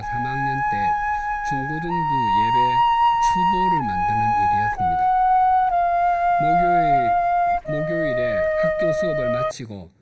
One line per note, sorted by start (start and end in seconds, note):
0.00 1.89 G#5
1.89 3.79 A#5
3.79 4.74 G#5
4.75 5.70 F#5
5.70 7.60 F5
7.64 9.51 D#5